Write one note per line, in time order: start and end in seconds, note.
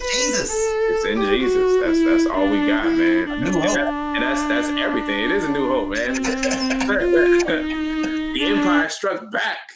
0.00 0.46 B4
0.48 1.16 A4
1.16 1.39 G4
1.41 1.84 F#4
1.84 2.31 E4
2.35 2.81 D4
2.81 3.26 E4
3.26 6.05 D4
6.05 6.98 C4
7.00 7.45 F4
7.45 8.38 D#4
8.39 8.85 D4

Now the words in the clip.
Jesus, it's in Jesus. That's that's all we got, man. new hope and that's that's everything. It is a new hope, man. the empire struck back